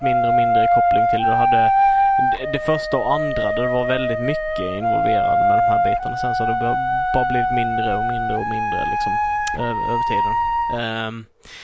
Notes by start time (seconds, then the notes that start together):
0.00 F5
1.17 G5
2.38 D#5
4.79 F5
5.98 F#5
8.37 G#5
9.57 A#5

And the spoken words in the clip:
mindre och mindre koppling till det. Du hade det, det första och andra, där det var väldigt mycket involverade med de här bitarna. Sen så har det bara- blivit mindre och mindre och mindre liksom över, över tiden. Ehm,